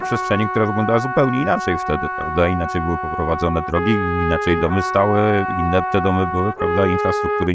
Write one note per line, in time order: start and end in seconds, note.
0.00 3.74 F#4
3.74 4.67 G#4
4.69 6.56 F#4
6.59 7.47 G#4